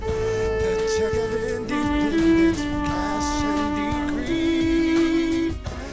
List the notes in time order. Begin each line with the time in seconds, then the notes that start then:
0.01 A4
1.69 D4
2.12 E4
2.56 D4
4.28 E4